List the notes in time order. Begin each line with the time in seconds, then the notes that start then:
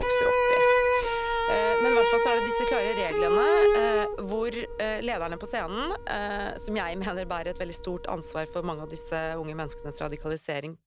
0.01 B4
1.03 A#4
3.11 G#4
4.13 A#4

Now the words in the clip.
vokser opp i. Eh, men i hvert fall så er det disse klare reglene eh, hvor eh, lederne på scenen, som jeg mener bærer et veldig stort ansvar for mange av disse unge menneskenes radikalisering